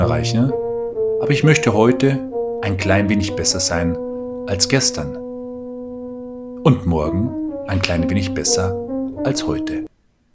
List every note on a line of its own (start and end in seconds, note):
0.00 0.46 A#2
0.48 0.94 A#3
0.94 1.41 A3
1.42 1.87 A#3
1.87 2.31 C4
2.31 2.78 A#3
2.80 3.27 D#4
3.27 3.50 B3
3.50 3.72 C#4
3.72 7.00 B3
7.04 7.25 E4
7.25 7.48 D#4
7.48 7.95 C#4
7.96 8.43 C4
8.46 8.87 A#3
8.87 9.11 C4
9.16 9.34 D4
9.34 9.81 D#4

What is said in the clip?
erreichen, aber ich möchte heute ein klein wenig besser sein als gestern. Und morgen ein klein wenig besser als heute.